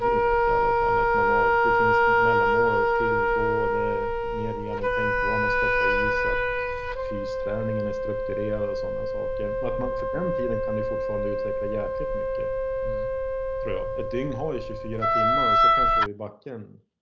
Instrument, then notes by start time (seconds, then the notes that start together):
oboe
0.00 A#4
4.81 B4
6.95 C5
15.00 E5